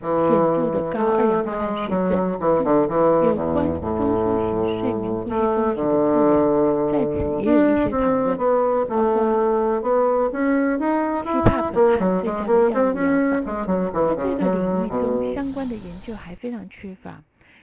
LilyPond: \new Staff \with { instrumentName = "bassoon" } { \time 4/4 \tempo 4 = 125 e2 a4 gis4 | fis4 e8 d8 e4 e,4 | a,2. a4 | d2.~ d8 d'8~ |
d'8 c'4 b4 a4.~ | a8 b4 cis'4 dis'4 e'8~ | e'8 ais8 fis8 gis8 ais8 c'8 cis'4 | gis8 fis8 e8 cis8 fis4 b,4 | }